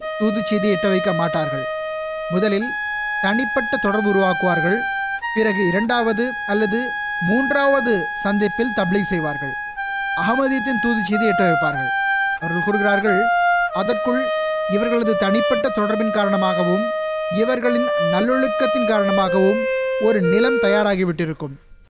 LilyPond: \new Staff \with { instrumentName = "clarinet" } { \time 4/4 \tempo 4 = 92 dis''1 | gis''2 g''2 | ais''4 gis''2.~ | gis''2. g''4 |
gis''4 f''4 g''4 gis''8 g''8 | f''4 dis''2 d''4 | dis''2. d''4 | dis''4 d''8 c''4. ais'4 | }